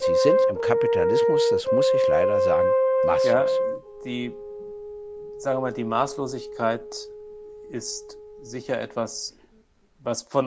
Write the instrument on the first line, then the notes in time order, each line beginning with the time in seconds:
horn
0.00 C5
0.55 A#4
1.65 C5
3.82 G#4